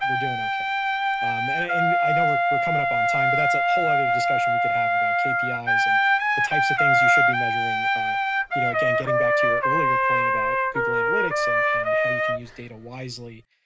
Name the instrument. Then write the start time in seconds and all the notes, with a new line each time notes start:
trumpet
0.00 G5
1.67 F5
5.66 G5
6.19 G#5
6.50 G5
6.77 F5
7.33 G5
8.50 F5
8.73 D#5
9.06 D5
9.61 C5
10.74 A#4
11.30 D5
11.84 D#5